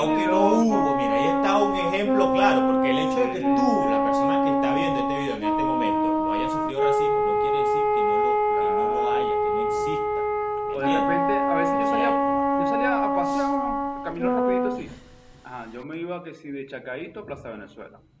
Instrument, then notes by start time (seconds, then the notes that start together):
saxophone
0.00 D#4
0.64 C#4
2.01 C4
3.36 C#4
5.37 D#4
6.73 G#4
10.76 C#4
14.16 B3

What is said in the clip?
o que no hubo. Mira, ahí está un ejemplo claro, porque el hecho de que tú, la persona que está viendo este video en este momento, no haya sufrido racismo, no quiere decir que no lo, que no lo haya, que no exista. O de repente, a veces yo salía, yo salía a pasear, caminar rapidito así. Ajá, yo me iba que si de Chacaíto a Plaza Venezuela